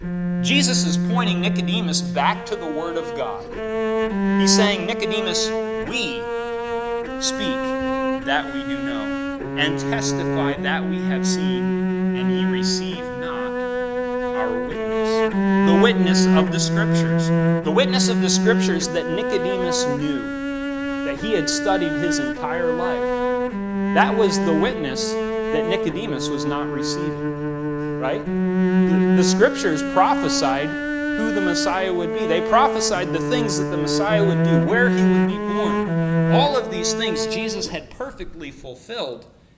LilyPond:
\new Staff \with { instrumentName = "cello" } { \time 4/4 \tempo 4 = 51 f2 ais4 a8 g8 | a4 ais4 c'4 cis'4 | cis4 fis2 b4~ | b8 a8 g8 fis8 e4 fis4 |
b4 cis'4 d'4 b4 | g4 a4 d2 | fis4 cis'4 d'4 a4 | d4 e8 fis8 gis8 e8 a4 | }